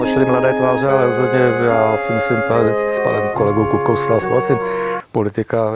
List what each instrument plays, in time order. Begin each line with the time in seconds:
0.00 tuba C4, trombone D#4, horn G#4, trumpet G#5
0.84 tuba G#3, trombone G#4, horn C5, trumpet F#5
1.69 tuba C#4, horn C#5, trumpet F5
2.50 tuba G#3, horn C5, trumpet D#5
2.94 trombone F#4
3.34 tuba C#3, trombone F4, horn G#4, trumpet C#5
4.20 tuba F#3, trombone F#4, horn A#4
4.60 trombone F4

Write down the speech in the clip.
našli mladé tváře, ale rozhodně já si myslím, s panem kolegou Kupkou zcela souhlasím. Politika,